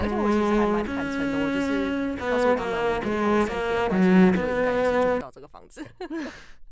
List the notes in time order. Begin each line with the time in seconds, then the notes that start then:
0.00 G#3
0.87 C#4
2.19 B3
2.58 A#3
3.04 G#3
3.47 A#3
3.90 F#3
4.36 B3